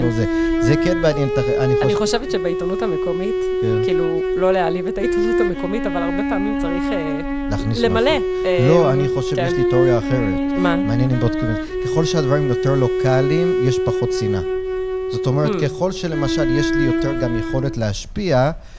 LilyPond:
\new Staff \with { instrumentName = "viola" } { \time 4/4 \tempo 4 = 108 e'2 gis'2 | fis'1~ | fis'4 f'4 cis'2~ | cis'2 fis'2~ |
fis'4 f'4 cis'2 | dis'4 fis'2.~ | fis'1~ | fis'4 e'2. | }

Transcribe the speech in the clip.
לו זה. זה כן מעניין, אני אני חושב... חושבת שבעיתונות המקומית, כן. כאילו, לא להעליב את העיתונות המקומית, אבל הרבה פעמים צריך אה, להכניס למלא. משהו. אה, לא, אני חושב, כן. יש לי תיאוריה אחרת. מה? מעניין אם בודקים את זה. ככל שהדברים יותר לוקאליים, יש פחות שנאה. זאת אומרת, Hmm. ככל שלמשל יש לי יותר גם יכולת להשפיע,